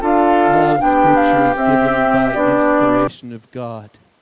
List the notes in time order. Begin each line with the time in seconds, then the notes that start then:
0.00 D4 F4 A4 F5
0.77 B3 D4 G4 G5
1.16 F5
1.55 C4 E5
2.34 B3 D4 D5